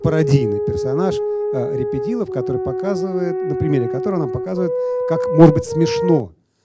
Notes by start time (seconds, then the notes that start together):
0.00 G#4
2.24 F#4
4.53 B4
5.66 A#4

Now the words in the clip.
пародийный персонаж– Э, репетилов, который показывает, на примере которого нам показывает, как может быть смешно